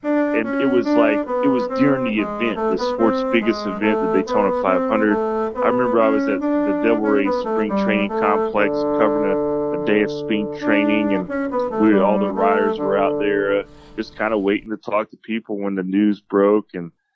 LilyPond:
\new Staff \with { instrumentName = "bassoon" } { \time 4/4 \tempo 4 = 141 d'4 cis'4 d'4 b4 | c'4 gis4 a8 b8 c'4 | gis4 a4 b4 c'4 | a4 b4 cis'4 d'4~ |
d'8 cis'8 b8 a8 g4 a4 | d1~ | d4 d'4. cis'8 b8 a8 | g4 a4 d2 | }